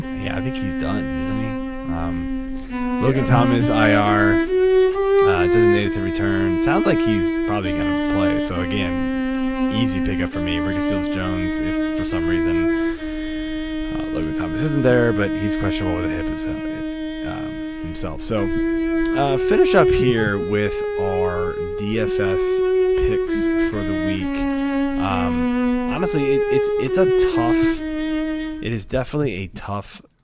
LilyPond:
\new Staff \with { instrumentName = "viola" } { \time 4/4 \tempo 4 = 67 c'2. b8 c'8 | d'8 e'8 fis'8 g'8 f'8 e'4.~ | e'8 d'4 c'2 d'8~ | d'8 dis'4 e'4 dis'4.~ |
dis'1~ | dis'8 e'4 fis'4 gis'4.~ | gis'8 fis'4. e'8 dis'8 cis'4 | b4 gis'4 fis'8 e'8 dis'4 | }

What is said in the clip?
yeah, I think he's done, isn't he? Um, Logan Yeah. Thomas, IR, uh, designated to return. Sounds like he's probably going to play. So again, easy pickup for me. Ricky Seals Jones, if for some reason uh, Logan Thomas isn't there, but he's questionable with a hip as, um, himself. So uh, finish up here with our DFS picks for the week. Um, honestly, it, it's it's a tough. It is definitely a tough